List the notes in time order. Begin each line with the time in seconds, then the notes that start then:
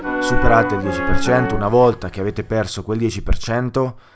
0.00 B2 D4 F#4 B4
0.41 B3
0.80 F3 C#4 G#4 C#5
1.23 F#3 F#4 A4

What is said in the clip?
superate il 10%, una volta che avete perso quel 10%,